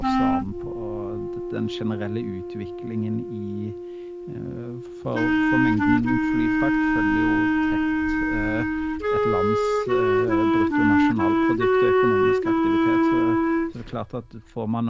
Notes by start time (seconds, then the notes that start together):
0.02 C4
0.42 F4
5.13 D#4
5.77 D4
6.04 D#4
9.00 G#4
9.86 F#4
10.27 E4
10.70 D4
11.16 E4
11.57 F#4
12.42 E4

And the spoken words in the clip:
også an på den generelle utviklingen i eh, For, for mengden flyfrakt følger jo tett eh, et lands bruttonasjonalprodukt og økonomisk aktivitet. Så, så, det er klart at får man